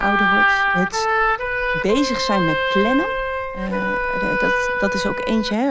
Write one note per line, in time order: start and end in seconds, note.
0.00 0.90 G4
0.92 1.38 A4
1.38 1.85 B4
1.87 3.70 C5
3.70 5.54 B4